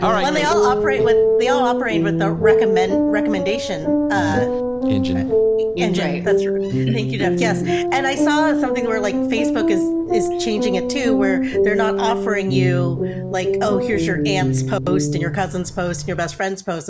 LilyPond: \new Staff \with { instrumentName = "tuba" } { \time 4/4 \tempo 4 = 125 fis4 gis4 a4 b4 | e4 a4 d'4 cis'4 | d'4 b4 c'4 a4 | f4 g4 c4 f4 |
f'4 d'4 b4 c'8 d'8 | e'4 f'4 b4 c'4 | g2 c4 fis4 | g8 b8 e8 d8 c4 d4 | }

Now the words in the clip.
All right. When they all operate with they all operate with the recommend recommendation uh, mm-hmm. engine. Engine. Right. That's right. Thank you, Jeff. Yes. and I saw something where like Facebook is is changing it too, where they're not offering you like, oh, here's your aunt's post and your cousin's post and your best friend's post.